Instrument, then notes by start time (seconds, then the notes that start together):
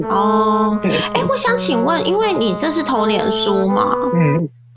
bassoon
0.02 A3
0.70 G#3
1.45 F#3
2.19 G#3
2.93 A3
3.67 B3